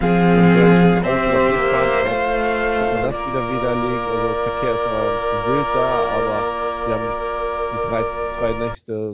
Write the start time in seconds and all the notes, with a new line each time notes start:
0.00 F3 C4 G#4 F5
1.03 C4 G4 C5 E5
1.54 A#3
2.04 A3 F4 F5
3.09 A#3 A#4 D5